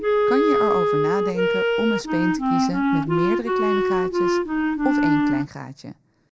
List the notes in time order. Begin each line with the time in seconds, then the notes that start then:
0.00 G#4
1.34 A#4
2.04 D#4
2.37 C4
2.70 C#4
3.07 F4
3.44 F#4
4.10 F4
4.44 D#4
4.76 D4